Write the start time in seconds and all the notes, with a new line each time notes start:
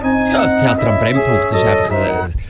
0.00 C4 D#4 D#5 G#5
0.38 F#5
0.77 C#4 E4 E5
1.13 G#4 C#5
1.52 F#3 A4 D#5
1.89 D#4 C5 E5
2.05 A#4 F#5